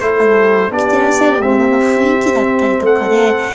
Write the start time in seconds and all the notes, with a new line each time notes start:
0.00 A3 E4 A4 C5
0.70 B3 D4 G4 D5
1.41 C4 E5
2.80 A3 A4 F#5